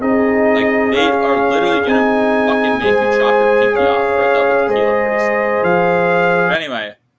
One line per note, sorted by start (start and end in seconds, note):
0.00 0.94 C4
0.00 0.92 D#4
0.00 2.81 G#4
0.00 0.95 D#5
0.92 1.86 C#4
0.92 1.88 F5
1.86 2.79 C4
1.86 2.80 D#4
1.86 3.75 G#5
2.80 3.76 G#3
2.80 6.55 G#4
2.80 3.73 C5
3.73 4.67 C#4
3.73 4.67 C#5
3.73 4.69 F5
4.67 5.61 G#3
4.67 6.55 C5
4.67 5.63 D#5
5.62 6.55 F3
5.62 6.55 F5